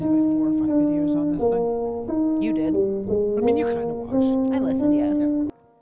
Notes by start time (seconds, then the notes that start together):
0.00 D#4
0.68 D4
1.39 A#3
2.08 D#4
2.72 G3
3.08 G#3
3.41 A#3
4.11 C4
4.79 D4